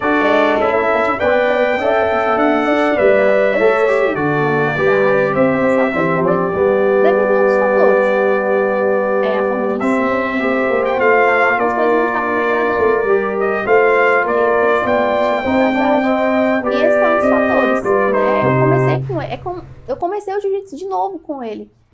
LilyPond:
<<
  \new Staff \with { instrumentName = "trumpet" } { \time 4/4 \tempo 4 = 101 d''4 e''4 g''2 | fis''4 e''2 d''4~ | d''4 e''4. d''4.~ | d''1~ |
d''8 e''4.~ e''16 g''16 f''4 d''8~ | d''2~ d''8 dis''8 f''4 | d''4 g''2. | d''4 dis''4 d''8 c''4. | }
  \new Staff \with { instrumentName = "horn" } { \time 4/4 a'2 d''4 e''4~ | e''8 d''4. cis''4 a'4 | b'4 c''4 g'2~ | g'1~ |
g'4. c''2 ais'8~ | ais'2. c''4 | ais'4 d''4 c''8 d''8 dis''4 | d''4. c''8 b'4 g'4 | }
  \new Staff \with { instrumentName = "trombone" } { \time 4/4 fis'4 e'4 b'4 a'4~ | a'4 b'4 a'8 g'8 fis'4 | g'2 c'4 b4~ | b1~ |
b8 c'4 g'4 f'4.~ | f'2 g'4 f'4~ | f'2 dis'8 d'8 c'4 | g'2 f'8 dis'4. | }
  \new Staff \with { instrumentName = "tuba" } { \time 4/4 d'4 cis'4 b4 cis'4 | d'4 g4 a4 d4 | g4 c'4 e8 f8 g4~ | g1~ |
g8 c'4. ais8 a4 ais8~ | ais4. a8 g4 a4 | ais4 b4 c'2 | b4 c'4 g4 c4 | }
>>